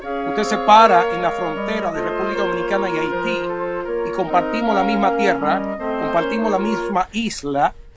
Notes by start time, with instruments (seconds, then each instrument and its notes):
0.00 bassoon C#4, clarinet G#4, oboe C#5, flute F5
0.42 bassoon C4
0.76 bassoon A#3, clarinet A#4
1.16 bassoon G#3
1.54 bassoon G3, flute D#5
1.92 bassoon A3, clarinet F4, oboe C5
2.31 bassoon A#3, flute C#5
2.71 oboe A#4
3.10 bassoon F3, flute C5
3.48 oboe A4
3.83 bassoon A#3, oboe A#4, flute C#5
4.23 bassoon C4, clarinet D#4, flute D#5
4.61 bassoon C#4, clarinet C#4, flute F5
5.04 bassoon A#3
5.39 bassoon G3, flute D#5
5.77 bassoon A3, clarinet C4, oboe C5
6.16 bassoon A#3, clarinet C#4, flute C#5
6.36 clarinet D#4
6.54 clarinet F4, oboe A#4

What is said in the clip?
Usted se para en la frontera de República Dominicana y Haití y compartimos la misma tierra, compartimos la misma isla